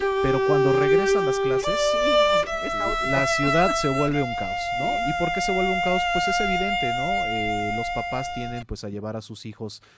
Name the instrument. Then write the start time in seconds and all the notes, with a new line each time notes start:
violin
0.00 G4
1.63 D5
2.45 E5
4.12 F5